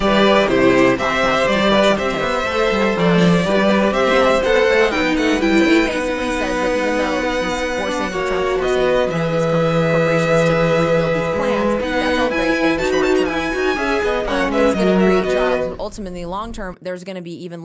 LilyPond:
<<
  \new Staff \with { instrumentName = "violin" } { \time 4/4 \tempo 4 = 122 d''4 c''4 e''4 d''4 | e''2 d''2 | e''4 fis''4 g''8 fis''8 g''4 | fis''1~ |
fis''4. dis''4 e''4.~ | e''1 | fis''4 gis''4 a''16 b''16 a''16 ais''16 gis''4~ | gis''4 fis''8 e''8 dis''8 e''8 dis''4 | }
  \new Staff \with { instrumentName = "violin" } { \time 4/4 b'4 g'4 c''4. b'8 | c''2. b'4 | c''2 b'2~ | b'1~ |
b'8 cis''4 b'2~ b'8~ | b'1~ | b'1 | e''8 dis''8 cis''8 b'8 ais'4 b'4 | }
  \new Staff \with { instrumentName = "viola" } { \time 4/4 g'4 e'4 g'2~ | g'4 a'2 g'4~ | g'4 a'4 dis'4 e'4 | dis'1 |
d'8 fis'2 gis'4.~ | gis'1 | dis'4 e'4 fis'4 e'8 fis'8 | gis'4 cis'4 fis'2 | }
  \new Staff \with { instrumentName = "cello" } { \time 4/4 g4 c4 c'4 g4 | c'8 b8 a8 g8 f4 g4 | c'4 b8 a8 b8 a8 g8 a8 | b1~ |
b8 ais4 b4 e4.~ | e2. gis4 | b4 e'4 dis'4 e'8 dis'8 | cis'8 b8 ais8 gis8 fis4 b4 | }
>>